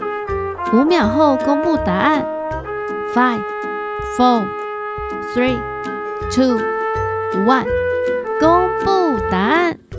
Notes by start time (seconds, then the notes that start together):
0.00 G#4
0.26 G4
0.57 F4
0.87 D#4
2.64 G#4
6.48 A4
7.64 B4
8.23 A4
9.41 G4